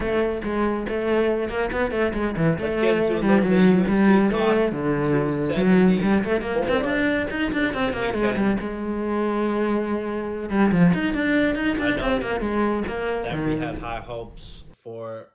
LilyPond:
\new Staff \with { instrumentName = "cello" } { \time 4/4 \tempo 4 = 140 a4 gis4 a4. ais8 | b8 a8 gis8 e8 a4. g8 | fis4 g4 a4 d4~ | d4 fis4 g8 a8 ais8 c'8 |
d'4 dis'8 d'8 c'8 ais8 gis8 g8 | gis1~ | gis8 g8 f8 dis'8 d'4 dis'8 d'8 | c'8 ais8 gis4 ais4 dis4 | }